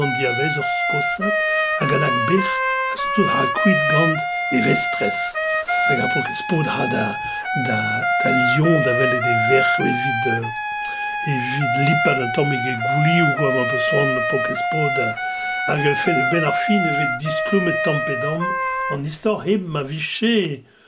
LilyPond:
\new Staff \with { instrumentName = "trumpet" } { \time 4/4 \tempo 4 = 101 fis''4 f''4 dis''4 cis''4 | c''4 cis''4 dis''4 f''4~ | f''4 dis''8 f''8 fis''8 gis''4.~ | gis''8 fis''4 f''4 dis''4 f''8~ |
f''8 g''4 gis''2 f''8~ | f''8 fis''4 f''4 dis''4.~ | dis''8 f''4 fis''4 gis''8 f''8 dis''16 f''16~ | f''4 dis''2 c''4 | }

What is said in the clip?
an diavez ur skosat hag alak ber a tout ar kuit gant e vestres. hag apro ket spod ha da, da, da lion da vele de verc'h evit, euh, evit lipad an tamm eget gouli ou quoi ma peson po ket spod hag fel e ben ar fin evit disklom et tampedam an istor heb ma viché